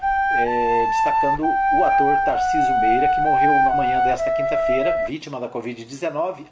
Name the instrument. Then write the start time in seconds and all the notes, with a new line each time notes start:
flute
0.00 G5
0.44 A5
1.41 G5
2.32 F#5
3.24 G5
3.69 F#5
4.17 E5